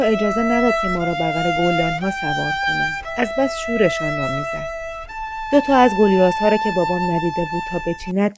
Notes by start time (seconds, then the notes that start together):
0.00 E5
0.99 F5
2.00 G5
3.04 E5
5.08 A5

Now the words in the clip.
اجازه نداد که ما را بغل گلدانها سوار کنند. از بس شورشان را می‌زد. دو تا از گلیاس ها را که بابام ندیده بود تا بچیند